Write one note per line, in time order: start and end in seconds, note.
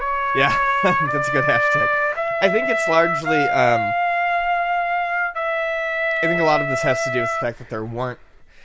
0.00 1.07 C#5
1.07 2.14 D5
2.15 3.22 E5
3.24 5.34 F5
5.34 7.49 E5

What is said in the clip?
yeah, that's a good hashtag. I think it's largely um I think a lot of this has to do with the fact that there weren't